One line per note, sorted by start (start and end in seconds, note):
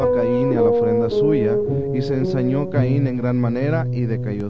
0.00 0.55 B3
0.55 1.10 A#3
1.10 1.65 G#3
1.67 2.20 C#3
2.20 2.74 F#3
2.74 4.40 B2